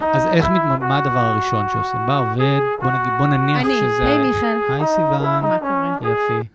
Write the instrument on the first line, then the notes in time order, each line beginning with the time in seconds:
trombone
0.00 D#4
0.40 E4
0.81 F#4
2.38 G#4
2.81 F#4
3.62 G#4
4.80 D#4
5.23 E4
5.42 D#4
5.62 C#4
6.03 G#4